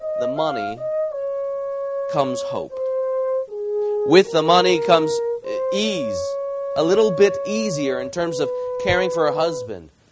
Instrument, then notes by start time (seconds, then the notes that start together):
horn
0.00 D#5
0.36 F5
0.77 D#5
1.11 C#5
2.70 C5
3.47 G#4
4.24 A#4
5.42 C5
5.81 C#5
8.16 B4